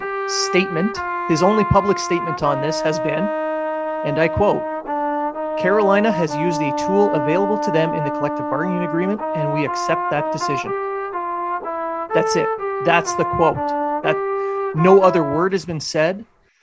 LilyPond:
\new Staff \with { instrumentName = "trombone" } { \time 4/4 \tempo 4 = 124 g'2 f'2~ | f'4 dis'2.~ | dis'2 d'4 dis'4~ | dis'4 d'2.~ |
d'2. dis'4 | f'4 dis'8 f'8 g'4 f'4 | e'4 a'4 g'4 f'4 | d'4 g'4. f'8 e'4 | }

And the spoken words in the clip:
statement, his only public statement on this has been, and I quote, Carolina has used a tool available to them in the collective bargaining agreement, and we accept that decision. That's it. That's the quote. That no other word has been said.